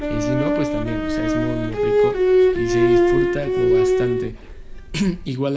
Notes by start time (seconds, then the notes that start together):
0.00 D4
0.85 D#4
1.73 G#4
2.14 F#4
2.54 F4
3.42 F#4